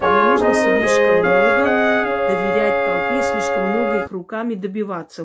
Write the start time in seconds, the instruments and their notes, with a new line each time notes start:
0.00 tuba C#4, trombone F4, horn G#4, trumpet C#5
0.40 tuba C4, trombone D#4, trumpet D#5
0.62 horn A#4
0.82 tuba G#3, trombone G#4, horn C5
1.23 tuba C#4, horn C#5, trumpet F5
1.63 tuba C4, horn D#5, trumpet F#5
2.02 tuba C#4, horn C#5, trumpet F5